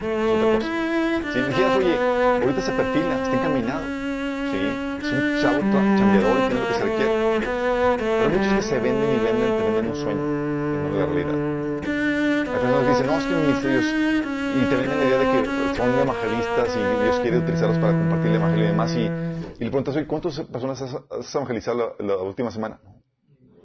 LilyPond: \new Staff \with { instrumentName = "cello" } { \time 4/4 \tempo 4 = 99 a4 e'4 d'8 c'8 b4 | c'2 cis'2~ | cis'16 d'4 g4 c'8 ais8 a8.~ | a16 b4 a8 g8 a4.~ a16~ |
a16 d2.~ d16 d'8~ | d'8 b4 cis'4 dis'4 cis'8~ | cis'8 c'4 cis'8 b8 ais4 b8~ | b8 e2.~ e8 | }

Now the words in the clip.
es otra cosa. Si dijeras, oye, ahorita se perfila, está encaminado, ¿sí? Es un chavo chambeador y tiene lo que se requiere. Pero hay muchos que se venden y venden, te venden un sueño y no la realidad. Hay personas que dicen, no, es que mi ministerio es... Y te venden la idea de que son evangelistas y Dios quiere utilizarlos para compartir el evangelio y demás. Y, y le preguntas, ¿cuántas personas has, evangelizado la, última semana?